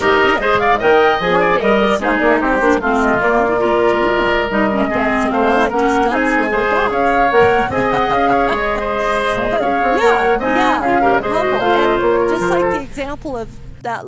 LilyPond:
<<
  \new Staff \with { instrumentName = "flute" } { \time 4/4 \tempo 4 = 150 dis''4. f''8 g''4 gis''4 | dis''8 d''8 c''8 d''8 c''4 f''8 dis''8 | d''2.~ d''16 dis''8.~ | dis''4~ dis''16 f''4 fis''4 gis''8.~ |
gis''4~ gis''16 f''4 fis''4 gis''8 fis''16~ | fis''16 f''4 dis''2~ dis''8. | f''4 fis''4 gis''4 f''4 | dis''4 f''8 dis''8 cis''4 c''4 | }
  \new Staff \with { instrumentName = "oboe" } { \time 4/4 ais'4 c''8 d''8 dis''4. d''8 | dis''4 gis'4 g'4 f'4~ | f'4 ais'2.~ | ais'16 gis'4 c''4 ais'4 gis'8.~ |
gis'16 c''4 cis''2 dis''8.~ | dis''8. cis''4~ cis''16 c''2 | cis''2 dis''4 gis'8 ais'8 | c''2~ c''8 ais'4 a'8 | }
  \new Staff \with { instrumentName = "clarinet" } { \time 4/4 g'4 gis'4 ais'4 gis'4 | ais'4 dis'4. d'8 c'4 | ais4 f'2~ f'16 dis'8 cis'16~ | cis'16 c'2 cis'4 dis'8.~ |
dis'16 gis'2 ais'4 gis'8.~ | gis'1~ | gis'4 ais'4 dis'4 f'8 g'8 | gis'8 fis'8 f'2. | }
  \new Staff \with { instrumentName = "bassoon" } { \time 4/4 dis'4 gis4 dis4 f4 | g4 gis8 ais8 c'8 ais8 a4 | ais2 gis4~ gis16 g8.~ | g16 gis4 a4 ais4 c'8.~ |
c'16 gis4 cis'4 ais4 c'8.~ | c'16 cis'4 gis2~ gis8. | cis'8 c'8 ais4 c'4 cis'4 | gis4 a4 ais4 f4 | }
>>